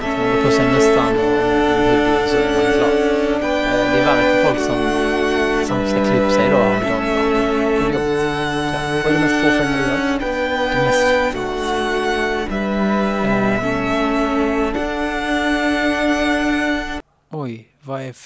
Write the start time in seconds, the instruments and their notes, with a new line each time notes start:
0.00 cello A3, viola C#4, violin A4 E5
1.14 viola D4, cello D4, violin F#5
2.29 cello C#4
3.40 cello B3, violin B4 G5
4.53 cello A3, violin F#4 F#5
5.67 cello G3, violin B4 E5
6.82 cello A3, viola C#4, violin A4
7.92 cello D3, viola D4, violin F#5
9.07 cello D4
9.63 cello C#4
10.20 cello B3, violin B4 G5
11.32 cello A3, violin F#4 F#5
12.49 cello G3, violin B4 E5
13.61 cello A3, viola C#4, violin A4
14.72 viola D4, cello D4, violin F#5